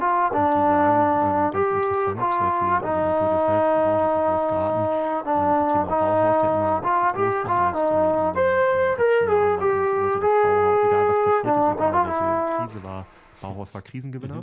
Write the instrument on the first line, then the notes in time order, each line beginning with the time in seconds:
trombone
0.00 F4
0.33 D4
1.53 G4
2.20 F4
2.82 D#4
5.24 D4
5.89 D#4
6.83 F4
7.14 G4
7.47 F4
7.73 D#4
8.35 C5
8.97 A#4
9.28 G#4
9.60 G4
10.21 G#4
11.44 D4
11.79 D#4
11.92 F4
12.06 E4